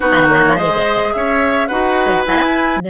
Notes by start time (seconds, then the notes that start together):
0.00 B3 D#4 F#4 B4
0.27 A#3 C#5
0.56 G#3 G#4 C5 D#5
1.13 C#4 C#5 E5
1.67 D#4 F#4 B4 F#5
2.26 E4 G#5